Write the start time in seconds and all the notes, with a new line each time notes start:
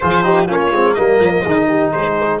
0.00 F3 F4 G#4 C5
0.23 D#4 G4
0.45 A#3 C#4 F4 C#5
0.72 G#3 C4
0.94 G3 A#3 A#4 D#5
1.20 F3
1.42 D#3 D#4 G#4
1.68 G4
1.92 G#3 G#4 C5